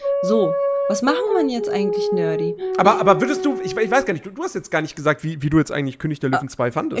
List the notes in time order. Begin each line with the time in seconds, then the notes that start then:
0.00 C#5
1.04 B4
1.27 A4
1.56 G#4
2.57 F#4